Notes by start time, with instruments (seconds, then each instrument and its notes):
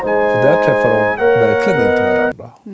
0.00 tuba G#3, trombone D#4, horn C5, trumpet G#5
1.17 tuba A#3, trombone A#4, horn C#5, trumpet F#5
1.76 tuba B3, horn D#5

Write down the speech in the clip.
För där träffar de verkligen inte varandra.